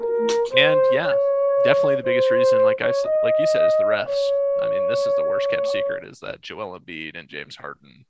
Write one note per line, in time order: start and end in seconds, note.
0.00 0.50 A#4
0.50 1.00 C5
1.01 2.01 C#5
2.03 2.78 C5
2.80 3.04 C#5
3.04 4.04 D#5
4.05 6.04 C#5